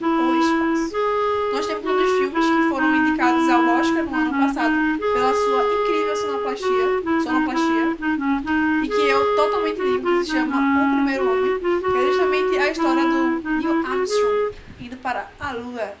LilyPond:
\new Staff \with { instrumentName = "clarinet" } { \time 4/4 \tempo 4 = 132 e'2 gis'2 | fis'4 e'4 dis'4 e'4~ | e'4 dis'8 cis'8 dis'4 gis'4~ | gis'2~ gis'8 fis'4 e'8 |
dis'8 e'4 dis'8 cis'8 dis'4 gis'8~ | gis'4. fis'8 f'8 dis'8 cis'4~ | cis'8 fis'4 f'8 fis'2 | e'4. dis'8 e'8 fis'8 gis'4 | }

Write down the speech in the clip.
o espaço. Nós temos um dos filmes que foram indicados ao Oscar no ano passado pela sua incrível sonoplastia, sonoplastia e que eu totalmente digo que se chama O Primeiro Homem, que é justamente a história do Neil Armstrong indo para a Lua